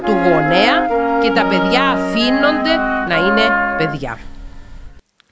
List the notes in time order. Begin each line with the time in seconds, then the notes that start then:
0.00 C#4 F4 G#4 F5
0.43 C4 D#4
0.88 A#3 C#4 A#4
1.33 F#3 D#5
2.19 G#3 C4 G#4
2.66 F#4
3.07 C#3 G#3 F4 C#5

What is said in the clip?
του γονέα και τα παιδιά αφήνονται να είναι παιδιά.